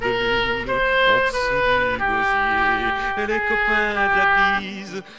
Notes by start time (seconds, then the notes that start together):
0.00 A#4
0.67 C5
1.32 B4
1.98 G4
3.29 G#4
3.94 G4